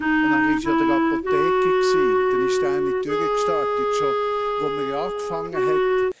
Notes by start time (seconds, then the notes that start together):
0.00 D#4
0.62 E4
1.22 F#4
3.05 G#4
5.52 F#4